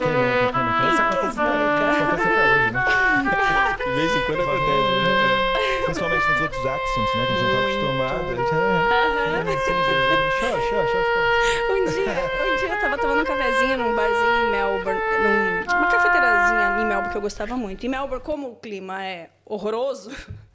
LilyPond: \new Staff \with { instrumentName = "oboe" } { \time 4/4 \tempo 4 = 111 b4 e'4. d'4. | a'4 fis'4 g'4 b'4 | c''2. d''4 | c''2.~ c''8 ais'8~ |
ais'4. c''2 ais'8~ | ais'2~ ais'8 c''4 gis'8 | ais'8 c''4 ais'2 a'8~ | a'4 f'2. | }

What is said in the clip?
Quem nunca, quem nunca? Mas isso acontece até, nunca? acontece até hoje, né? De vez em quando acontece, né? É. Principalmente nos outros accents, né? Que a gente não tá Muito. acostumado. A gente É, é, sim, sim, sim. Sure, sure, sure, of course. Um dia, um dia eu tava tomando um cafezinho num barzinho em Melbourne, num, uma cafeteirazinha em Melbourne que eu gostava muito. Em Melbourne, como o clima é horroroso,